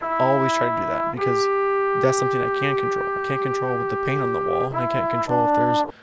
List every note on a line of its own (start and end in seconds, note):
0.01 1.17 E4
1.17 4.70 G4
4.72 5.28 E4
5.28 5.87 D4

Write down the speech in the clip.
always try to do that because that's something I can control. I can't control with the paint on the wall, and I can't control if there's